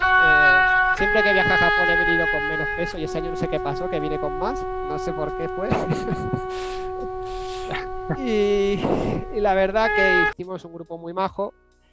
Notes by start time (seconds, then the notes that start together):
0.00 F#4
0.97 G#4
2.94 F#4
9.82 G#4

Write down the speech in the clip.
Eh, siempre que viajo a Japón he venido con menos peso y ese año no sé qué pasó, que vine con más, no sé por qué fue. y, la verdad que hicimos un grupo muy majo.